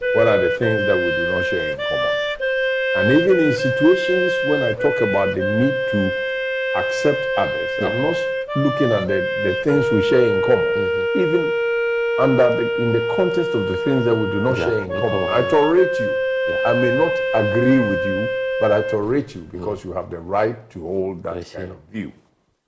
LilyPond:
\new Staff \with { instrumentName = "clarinet" } { \time 4/4 \tempo 4 = 101 b'4 c''2 d''4 | c''4. b'8 c''2 | b'4 c''2.~ | c''2~ c''16 d''4 c''8.~ |
c''16 ais'2.~ ais'8.~ | ais'1~ | ais'4 cis''4. c''4.~ | c''1 | }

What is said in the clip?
What are the things that we do not share in common? And even in situations when I talk about the need to accept others, yeah. I'm not looking at the, the things we share in common. Mm-hmm. Even under the, in the context of the things that we do not yeah, share in, in common. common. I tolerate you. Yeah. I may not agree with you, but I tolerate you because mm. you have the right to hold that kind of view.